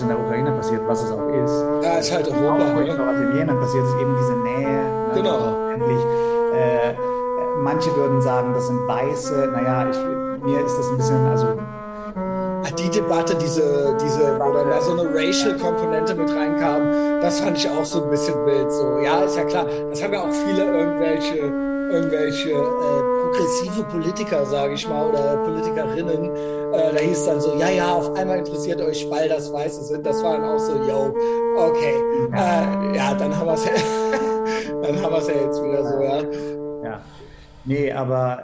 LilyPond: \new Staff \with { instrumentName = "bassoon" } { \time 4/4 \tempo 4 = 52 a4 d4 d'8 cis'8 b4 | a4 ais4 b2 | c'4 b8 a8 gis8 fis8 e4 | a8 b8 cis'8 a8 d'4. d8~ |
d4. d'4 cis'4 b8~ | b8 gis4 a4 d4.~ | d2 a4 ais4 | g4 a4 d2 | }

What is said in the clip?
in der Ukraine passiert, was es auch ist. Ja, ist halt Auch Europa, furchtbar, ne? was in Jemen passiert, ist eben diese Nähe. Ne? Genau. Endlich. Äh, äh, manche würden sagen, das sind Weiße. Naja, ich, mir ist das ein bisschen, also Die Debatte, diese, diese, wo dann da so eine Racial-Komponente mit reinkam, das fand ich auch so ein bisschen wild. So, ja, ist ja klar. Das haben ja auch viele irgendwelche, irgendwelche äh, progressive Politiker, sage ich mal, oder Politikerinnen. Äh, da hieß dann so, ja, ja, auf einmal interessiert euch, weil das Weiße sind. Das war dann auch so, yo, okay, Ja. äh, ja, dann haben wir es, dann haben wir es ja jetzt wieder so, ja. Ja. Nee, aber